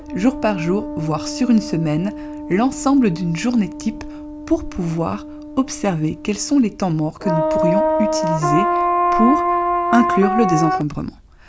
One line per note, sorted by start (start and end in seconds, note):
0.00 7.20 D4
7.21 8.41 D#4
8.41 10.21 F4
10.21 10.81 F#4